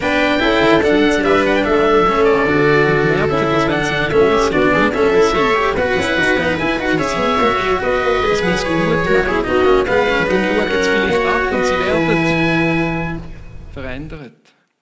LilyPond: <<
  \new Staff \with { instrumentName = "oboe" } { \time 4/4 \tempo 4 = 146 g''2 fis''4 e''8 fis''16 g''16 | e''4. d''2~ d''8 | e''4 fis''4 e''4 d''4 | e''2 fis''2 |
gis''8 fis''8 e''2 dis''4~ | dis''8 fis''8 cis''2 dis''4 | f''4 fis''2. | dis''4 gis''2. | }
  \new Staff \with { instrumentName = "viola" } { \time 4/4 b'4 a'2 b'4 | a'1~ | a'2~ a'8 g'8 fis'8 gis'8 | a'4 cis''4 b'2~ |
b'4 cis''2 b'4~ | b'2 ais'8 gis'8 fis'4 | b'2 ais'4 cis''4 | b'1 | }
  \new Staff \with { instrumentName = "cello" } { \time 4/4 d'4 e'4 d'2~ | d'4 cis'4 fis'2 | e'4 d'4 cis'4 d'4 | cis'8 e'8 a'8 g'8 fis'8 e'8 fis'8 dis'8 |
e'8 fis'8 gis'4 fis'2 | gis'2 fis'8 e'8 dis'8 cis'8 | b8 cis'8 dis'4 cis'4 fis'4~ | fis'4 e'2. | }
  \new Staff \with { instrumentName = "tuba" } { \time 4/4 b4 cis'4 d'4 g4 | a2 d2 | cis'4 d'4 a4 b4 | cis'4 a4 b8 cis'8 dis'8 b8 |
e'8 dis'8 cis'8 b8 ais8 fis8 b8 ais8 | gis8 fis8 e4 fis4 b8 ais8 | gis4 fis2 ais4 | b4 e2. | }
>>